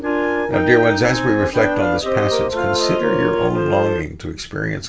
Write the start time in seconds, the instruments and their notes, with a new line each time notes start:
0.00 bassoon D4, clarinet F4 G#5, horn A#4
0.48 clarinet D#4 G5, bassoon D#4
1.01 bassoon C4, horn C5, clarinet G#5
1.51 bassoon B3, clarinet D4 G5, horn D5
1.79 clarinet F5
2.00 bassoon C4, clarinet G4 D#5, horn C5
2.30 bassoon A#3
2.50 bassoon A3, clarinet F4 F5
2.78 clarinet D#5
3.01 bassoon A#3, clarinet C#5
3.25 horn A#4
3.52 bassoon F3, horn A4, clarinet C5